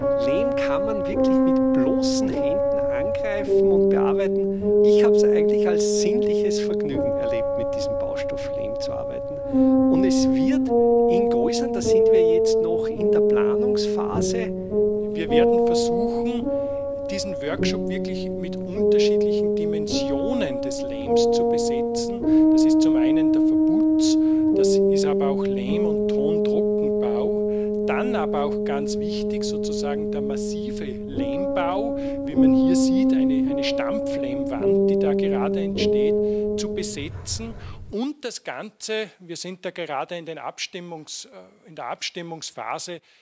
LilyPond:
\new Staff \with { instrumentName = "tuba" } { \time 4/4 \tempo 4 = 52 cis'4 c'4 cis'4 g4 | gis2 cis'2~ | cis'16 c'4 ais4 a4 gis8.~ | gis16 fis8 gis8 ais4 cis'4 fis8.~ |
fis16 gis4 cis'4 ais4 dis'8.~ | dis'4~ dis'16 g4 gis4.~ gis16~ | gis2. cis'4 | c'4 cis'4 g4 gis4 | }